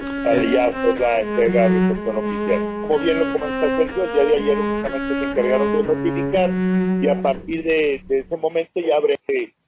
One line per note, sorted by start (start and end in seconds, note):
0.00 0.72 C#4
0.72 0.97 C4
0.98 1.21 A#3
1.21 1.45 G#3
1.46 1.94 F#3
1.94 2.92 G#3
2.94 3.38 C#4
3.38 3.87 C4
3.90 4.37 A#3
4.37 4.85 G#3
4.87 5.35 C#4
5.35 5.84 G#3
5.85 6.34 C#3
6.35 7.32 F#3